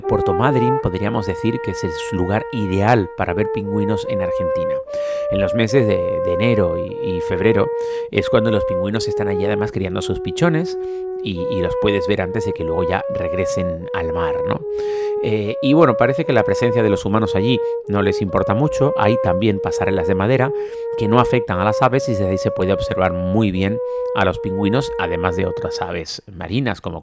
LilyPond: \new Staff \with { instrumentName = "horn" } { \time 4/4 \tempo 4 = 74 g'8 a'8 ais'2. | a'8 ais'8 c''4 d''4 c''4~ | c''8 ais'4. c''4 gis'4 | fis'2 b'4 ais'8 b'8 |
cis''4 b'4 gis'4 cis''4 | b'4 ais'4 gis'8 cis''8 c''4 | ais'4 gis'8 ais'4 c''8 cis''4~ | cis''4 b'4 ais'2 | }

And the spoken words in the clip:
Puerto Madryn podríamos decir que es el lugar ideal para ver pingüinos en Argentina. En los meses de, enero y, febrero es cuando los pingüinos están allí además criando sus pichones y, los puedes ver antes de que luego ya regresen al mar, ¿no? Eh, y bueno, parece que la presencia de los humanos allí no les importa mucho. Hay también pasarelas de madera que no afectan a las aves y desde ahí se puede observar muy bien a los pingüinos, además de otras aves marinas como